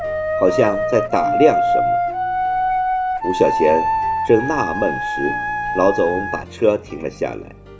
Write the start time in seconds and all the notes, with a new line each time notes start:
0.00 D#5
1.08 F5
2.11 F#5
3.20 A5
4.27 G#5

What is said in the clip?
好像在打量什么。吴小贤正纳闷时，老总把车停了下来，